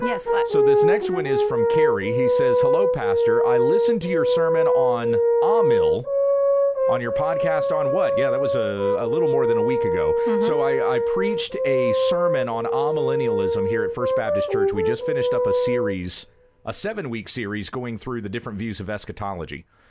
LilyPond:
\new Staff \with { instrumentName = "horn" } { \time 4/4 \tempo 4 = 120 b'8 ais'8 gis'4 fis'8 gis'8 ais'4 | b'2 ais'2 | b'2 ais'2 | cis''4. c''8 cis''2~ |
cis''4. b'8 ais'2~ | ais'2. c''4~ | c''4 ais'2. | c''8 d''8 g'8 a'8 b'2 | }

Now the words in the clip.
Yes, let's. So this next one is from Carrie. He says, "Hello, Pastor. I listened to your sermon on Amil." On your podcast on what? Yeah, that was a, a little more than a week ago. Mm-hmm. So I, I preached a sermon on amillennialism here at First Baptist Church. We just finished up a series, a seven week series going through the different views of eschatology.